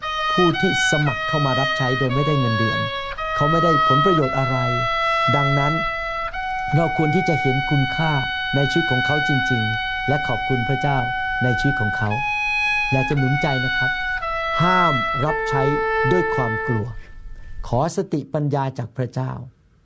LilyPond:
\new Staff \with { instrumentName = "oboe" } { \time 4/4 \tempo 4 = 114 dis''4 fis''4 dis''2 | cis''2 dis''2 | e''1 | fis''1~ |
fis''1~ | fis''2. gis''4~ | gis''4 fis''2 e''4~ | e''4 a'2. | }